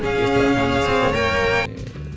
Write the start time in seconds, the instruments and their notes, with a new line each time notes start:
0.00 viola C#4, cello C#4, violin G#4 F5
0.57 viola G#4, violin C#5
0.85 cello C4
1.12 cello A#3, viola A#4, violin G5